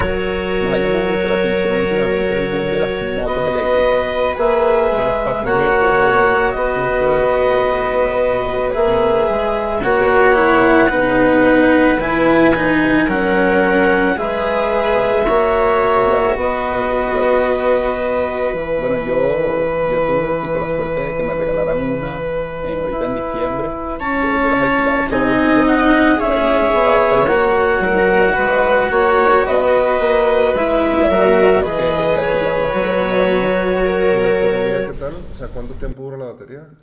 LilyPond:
<<
  \new Staff \with { instrumentName = "clarinet" } { \time 4/4 \tempo 4 = 55 cis''2. dis''4 | e''4 fis''4 dis''2 | e''4 fis''2 gis''4 | fis''4 e''2 dis''4~ |
dis''4 gis''2.~ | gis''2 a''4 gis''8 fis''8 | e''4 fis''2 dis''4 | e''4 dis''8 cis''2~ cis''8 | }
  \new Staff \with { instrumentName = "viola" } { \time 4/4 ais'2. b'4~ | b'4 cis''4 b'2~ | b'4 cis''4 b'2 | ais'4 b'4 cis''4 b'4~ |
b'1~ | b'2 cis''4 dis''4 | cis''4. ais'8 b'8 cis''8 b'4~ | b'8 ais'8 b'2 ais'4 | }
  \new Staff \with { instrumentName = "cello" } { \time 4/4 fis'1 | gis'4 fis'2. | gis'4 fis'8 e'8 dis'4 e'8 dis'8 | cis'4 gis'4 fis'2~ |
fis'4 e'2.~ | e'2. dis'4 | gis'4 fis'2. | e'8 fis'8 gis'4 fis'2 | }
  \new Staff \with { instrumentName = "bassoon" } { \time 4/4 fis2. b4 | ais8 gis8 ais4 b2 | ais8 gis8 ais4 b4 e4 | fis4 gis4 ais4 b4~ |
b4 e2.~ | e4 e'4 cis'4 c'4 | cis'8 b8 ais8 fis8 gis8 ais8 b8 ais8 | gis8 fis8 e4 fis2 | }
>>